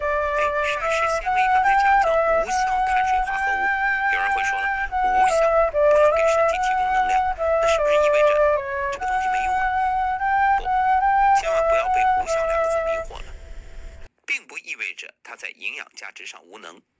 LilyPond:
\new Staff \with { instrumentName = "flute" } { \time 4/4 \tempo 4 = 147 d''2 e''4 fis''4 | g''4 e''4 fis''2 | g''1 | fis''4 e''4 d''4 e''4 |
fis''2 e''4 d''4~ | d''4 cis''4 fis''2~ | fis''4 g''4 fis''4 g''4 | e''4 fis''4 e''2 | }